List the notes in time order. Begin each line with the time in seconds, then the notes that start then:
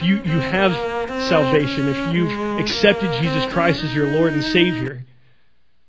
0.00 C#4
0.28 C4
0.55 A#3
1.08 C4
1.60 C#4
2.15 G#3
2.71 A#3
3.24 C4
3.51 C#4
3.77 D#4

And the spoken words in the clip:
you, you have salvation, if you've accepted Jesus Christ as your Lord and Savior,